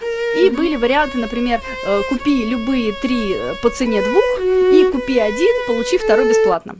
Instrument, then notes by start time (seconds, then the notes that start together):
viola
0.01 A#4
0.54 C#5
1.62 C5
2.19 C#5
3.85 B4
4.37 F#4
4.92 B4
5.99 A4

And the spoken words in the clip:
и mm-hmm. были варианты, например, э, купи любые три э, по цене двух, и купи один, получи второй бесплатно.